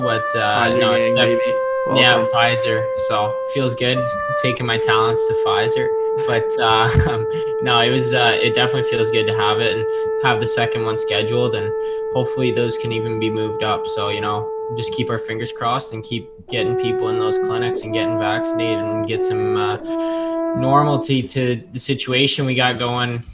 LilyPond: \new Staff \with { instrumentName = "horn" } { \time 4/4 \tempo 4 = 91 d''4 c''2.~ | c''2 d''4 a'4~ | a'1~ | a'1~ |
a'1~ | a'1~ | a'4 fis'2 e'4~ | e'4 fis'4 e'2 | }